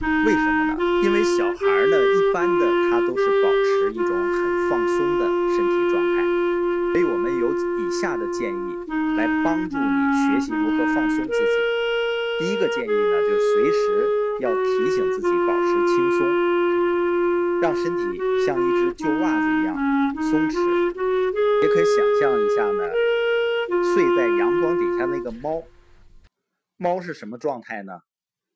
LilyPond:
\new Staff \with { instrumentName = "clarinet" } { \time 4/4 \tempo 4 = 76 dis'4 f'4 g'4 f'4 | g'4 f'2.~ | f'2.~ f'16 dis'8.~ | dis'16 cis'4 dis'4 ais'4.~ ais'16~ |
ais'16 gis'2 fis'4 f'8.~ | f'2. fis'8 f'8 | dis'4 cis'8 dis'8 f'8 fis'8 gis'4~ | gis'4 ais'4 f'2 | }